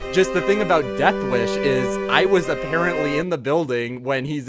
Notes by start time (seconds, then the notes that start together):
0.00 C4 G4 C5 D#5
0.81 G3 B4 D5
2.41 C4 C5 D#5